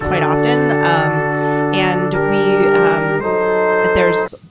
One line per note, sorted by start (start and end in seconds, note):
0.00 2.15 D3
0.00 3.22 D4
0.00 2.13 F#4
0.00 2.13 A4
2.13 3.22 G3
2.13 3.20 G4
2.13 3.20 A#4
3.20 4.28 F#3
3.20 4.28 D#4
3.20 4.28 A4
3.20 4.27 C5